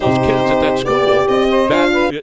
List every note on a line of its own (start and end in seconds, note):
0.00 0.43 C3
0.00 0.83 D#4
0.00 0.83 G4
0.00 0.85 C5
0.43 0.84 C4
0.84 1.26 B3
0.84 1.69 G4
0.84 1.48 D5
0.84 1.27 D5
1.28 1.69 C4
1.28 1.70 D#5
1.49 1.92 C5
1.69 2.10 D4
1.69 2.10 F4
1.69 2.10 F5
1.92 2.10 B4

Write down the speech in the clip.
those kids at that school, that uh,